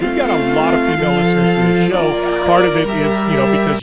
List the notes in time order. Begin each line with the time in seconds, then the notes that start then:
0.00 A3 C4 F4 F5
0.94 F3 F4 A4
1.90 A#3 A#4 D5
2.83 G3 G4 E5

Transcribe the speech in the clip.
we've got a lot of female listeners to this show. Part of it is you know because